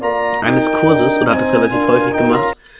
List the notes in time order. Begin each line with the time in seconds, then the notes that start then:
0.00 A#3 F4 D5 A#5
0.42 D#4 A#4 G5
0.86 D4
1.26 C4 C5 G#5
1.70 D4 F4 A#4
2.11 D#4 G5
2.32 C#4 F4 A#5